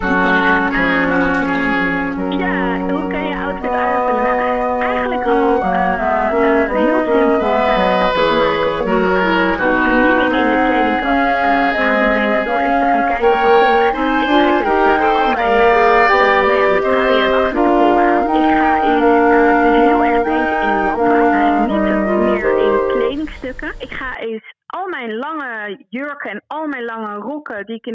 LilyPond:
<<
  \new Staff \with { instrumentName = "flute" } { \time 4/4 \tempo 4 = 83 a'4 cis''2 ais'4~ | ais'4 dis''2 fis''4~ | fis''16 e''4 dis''4 e''8 dis''8 cis''8.~ | cis''4~ cis''16 b'4 fis''4 f''8.~ |
f''16 dis''4 f''4 g''4 gis''8.~ | gis''16 g''4 f''4 g''8 d''8 dis''8.~ | dis''16 f''4 g''4 f''4.~ f''16 | g''4 f''4 dis''4 c''4 | }
  \new Staff \with { instrumentName = "oboe" } { \time 4/4 fis'4 gis'8 fis'8 gis'4 fis'4~ | fis'1~ | fis'2~ fis'16 b'4.~ b'16~ | b'16 ais'4 fis'4 gis'4.~ gis'16~ |
gis'2~ gis'16 cis''4 c''8.~ | c''16 ais'8 c''8 d''2 c''8.~ | c''16 ais'2.~ ais'8.~ | ais'1 | }
  \new Staff \with { instrumentName = "clarinet" } { \time 4/4 cis'1~ | cis'4 b2~ b16 cis'8 ais16~ | ais16 b8 cis'8 dis'8 cis'8 b4 gis'8.~ | gis'16 fis'8 e'8 dis'2 cis'8.~ |
cis'16 gis4 cis'4 ais'4 dis'8 f'16~ | f'16 g'8 a'8 ais'8 gis'8 g'4.~ g'16~ | g'16 f'4 dis'8. d'2 | dis'4 d'4 dis'8 f'8 g'4 | }
  \new Staff \with { instrumentName = "bassoon" } { \time 4/4 fis4 f2 fis4~ | fis4 b2~ b16 ais8 fis16~ | fis16 gis8 ais8 b8 ais8 gis8 fis8 e8.~ | e16 fis4 b,4 c'4 cis'8.~ |
cis'16 c'4 cis'4 ais4 c'8 d'16~ | d'16 dis'4 ais4 b4 c'8.~ | c'16 d'4 dis'4 ais4.~ ais16 | dis'4 ais8 gis8 g4 dis4 | }
>>